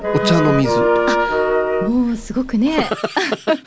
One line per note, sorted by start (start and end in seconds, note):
0.00 0.63 G#3
0.00 0.63 G#4
0.00 0.63 B4
0.00 0.63 D#5
0.63 1.26 A#3
0.63 1.27 F4
0.63 1.89 A#4
0.63 1.27 D5
1.27 1.91 D#3
1.27 1.90 F#4
1.27 1.91 D#5